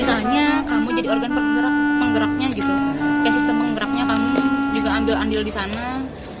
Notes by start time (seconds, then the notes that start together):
0.00 C#4
0.21 B3
0.43 C#4
0.65 D4
0.86 E4
1.03 C#4
1.27 D4
2.54 C#4
2.96 D4
3.80 C#4